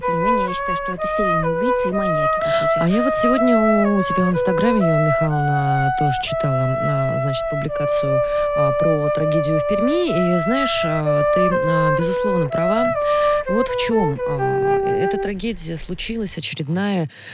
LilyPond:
\new Staff \with { instrumentName = "flute" } { \time 4/4 \tempo 4 = 125 b'4 cis''4 dis''4 b'4 | dis''4 e''4 dis''4 e''4 | cis''4 b'4 e''4 fis''4~ | fis''4 e''2. |
d''1~ | d''4 e''2 d''4 | c''4 b'4 e''4 d''4 | c''8 b'8 a'8 b'8 g'2 | }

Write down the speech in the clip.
Тем не менее, я считаю, что это серийные убийцы и маньяки, по сути. А я вот сегодня у тебя в Инстаграме, я, Михайловна, тоже читала, а, значит, публикацию а, про трагедию в Перми. И, знаешь, ты, безусловно, права. Вот в чем эта трагедия случилась, очередная.